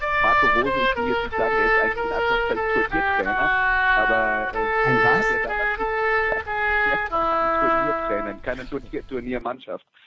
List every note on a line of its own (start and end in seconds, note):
0.00 0.65 D5
0.65 0.95 C5
0.95 1.27 A#4
1.32 1.95 A4
1.95 2.55 A#4
2.55 2.87 A4
2.90 3.23 G4
3.24 4.53 F#4
4.54 5.47 A4
5.47 5.78 G#4
5.78 6.43 A4
6.46 7.10 G#4
7.10 8.39 E4